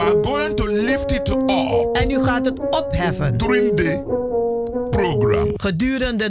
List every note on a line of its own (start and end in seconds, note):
0.00 0.84 G#3
0.86 1.28 C#4
1.28 1.69 C4
1.69 2.12 A#3
2.12 2.55 C4
2.59 3.01 C#4
3.01 3.42 F#3
3.42 3.84 G#3
3.84 4.06 C#4
4.09 4.30 B3
4.30 4.72 A#3
4.72 4.92 B3
4.92 5.11 A#3
5.11 5.54 G#3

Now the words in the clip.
are going to lift it up En u gaat het opheffen during the program. gedurende